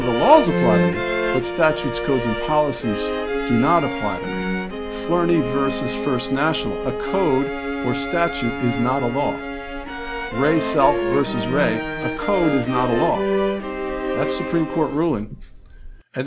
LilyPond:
<<
  \new Staff \with { instrumentName = "violin" } { \time 4/4 \tempo 4 = 128 d''4 c''4 f''4 d''4~ | d''2 dis''4 f''4~ | f''4 fis''4 dis''2~ | dis''2. f''4~ |
f''1~ | f''4 fis''4 f''8 dis''8 cis''4 | dis''4 g''4 f''4 dis''4 | d''4 c''2. | }
  \new Staff \with { instrumentName = "violin" } { \time 4/4 ais'4 a'4 c''4 ais'4~ | ais'2 gis'2 | ais'2 gis'2~ | gis'1~ |
gis'1~ | gis'4 ais'4 c''4 ais'4~ | ais'2~ ais'8 gis'8 g'8 a'8 | b'4 g'2. | }
  \new Staff \with { instrumentName = "viola" } { \time 4/4 f'1~ | f'2 dis'4 cis'4~ | cis'2 c'2~ | c'2. cis'4~ |
cis'1~ | cis'2 c'4 f'4 | dis'2 d'4 dis'8 f'8 | g'4 dis'2. | }
  \new Staff \with { instrumentName = "cello" } { \time 4/4 ais4 f4 a4 ais4~ | ais2 c'4 cis'4 | ais4 fis4 gis2~ | gis2. cis'4~ |
cis'2 cis2 | cis'4 ais4 a4 ais8 gis8 | g8 f8 dis4 ais4 c'4 | g4 c'2. | }
>>